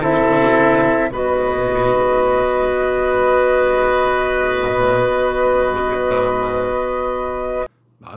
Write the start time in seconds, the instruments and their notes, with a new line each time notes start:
0.00 bassoon C4, clarinet E4, oboe A4, flute E5
1.11 bassoon B3, clarinet F#4, oboe B4, flute D#5